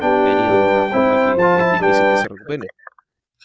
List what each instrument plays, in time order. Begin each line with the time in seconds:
0.00 tuba B3, trombone D4, horn G4, trumpet G5
0.48 tuba G3, horn B4
0.90 tuba C4, trombone E4, horn C5
1.35 tuba F3, trumpet A5
1.41 trombone F4
1.58 trombone E4
1.79 tuba G3, trombone D4, horn B4, trumpet G5